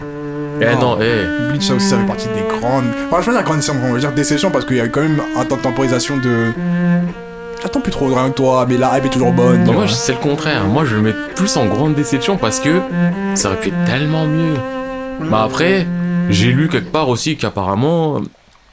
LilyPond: \new Staff \with { instrumentName = "cello" } { \time 4/4 \tempo 4 = 114 d2 d'4 g4 | a4 cis'4 d'2~ | d'4. dis'4 e'4 f'8~ | f'8 f4 ais2~ ais8~ |
ais8 c'4 f4 ais4 dis8~ | dis8 dis'8 d'8 c'4 ais4 c'8~ | c'8 f8 g8 a8 f8 c'4.~ | c'4 c4 f2 | }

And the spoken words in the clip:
Eh Non. non, eh. Bleach, ça aussi, ça fait partie des grandes. Enfin, je pas dire grande déception, on va dire déception parce qu'il y a eu quand même un temps de temporisation de. J'attends plus trop de rien que toi, mais la hype est toujours bonne. Bah, tu moi, c'est le contraire. Moi, je le mets plus en grande déception parce que ça aurait pu être tellement mieux. Mm. Bah, après, j'ai lu quelque part aussi qu'apparemment,